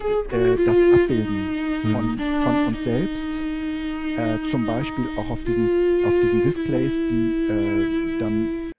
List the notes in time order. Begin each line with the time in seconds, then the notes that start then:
0.00 G#4
0.30 F#4
0.56 F4
1.08 D#4
2.18 D4
2.73 D#4
5.45 F4
6.55 E4